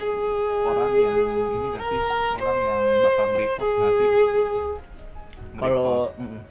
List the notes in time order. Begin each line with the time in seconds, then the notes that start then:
0.00 G#4
1.78 A#4
2.39 C5
3.58 G#4